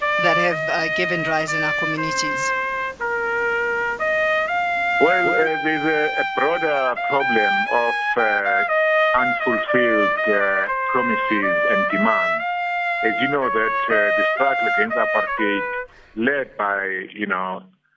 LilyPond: \new Staff \with { instrumentName = "trumpet" } { \time 4/4 \tempo 4 = 121 d''4 dis''2 d''4 | c''2 ais'2 | dis''4 f''2 g''4~ | g''2 f''8 g''4 gis''8~ |
gis''8 g''8 f''8 dis''4 f''8 dis''8 d''8~ | d''8 dis''8 d''8 c''4. d''4 | e''4 f''2 cis''4 | dis''4 f''4 dis''8. cis''16 b'4 | }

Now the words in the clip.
that have uh, given rise in our communities? Well, uh, there's a, a, broader problem of uh, unfulfilled uh, promises and demands. As you know, that uh, the struggle against apartheid, led by you know